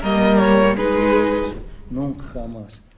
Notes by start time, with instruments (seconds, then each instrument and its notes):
0.00 cello G3, viola A#3, violin A#4 D#5
0.38 violin C#5
0.75 cello G#3, viola D#4, violin G#4 B4